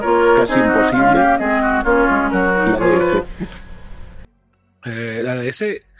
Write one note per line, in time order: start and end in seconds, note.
0.00 0.48 A#3
0.00 0.46 F4
0.00 0.46 A#4
0.00 0.47 C#5
0.46 0.93 C4
0.46 0.92 D#4
0.46 0.67 G#4
0.46 0.92 D#5
0.67 0.90 F#4
0.92 1.16 G#3
0.92 1.39 C#4
0.92 1.15 F4
0.92 1.37 F5
1.15 1.39 A#3
1.15 1.37 G4
1.37 1.84 G#3
1.37 1.84 C4
1.37 1.62 G#4
1.37 1.82 D#5
1.62 1.83 F#4
1.83 2.07 A#3
1.83 2.53 C#4
1.83 2.29 F4
1.83 2.29 C#5
2.10 2.32 G#3
2.29 2.78 F#3
2.29 2.77 F#4
2.29 2.75 A#4
2.55 2.76 D#4
2.75 3.25 F3
2.75 3.22 F4
2.75 2.99 G#4
2.75 3.21 C#5
2.99 3.22 B4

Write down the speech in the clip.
casi imposible, la DS. Eh, la DS,